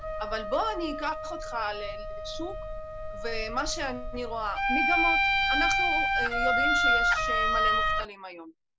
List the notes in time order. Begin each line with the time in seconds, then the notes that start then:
0.00 D#5
4.55 G5
6.30 F5
7.15 D#5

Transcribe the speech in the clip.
אבל בוא אני אקח אותך לשוק, ומה שאני רואה, מגמות. אנחנו uh, יודעים שיש uh, מלא מובטלים היום,